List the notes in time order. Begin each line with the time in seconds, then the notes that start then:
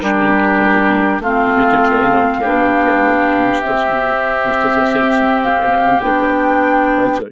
0.00 G3 D4 G4 A#4
1.19 A3 C4 F4 F5
2.40 B3 D4 G4
3.60 C4 E5
5.42 F5
6.00 B3 D4 G5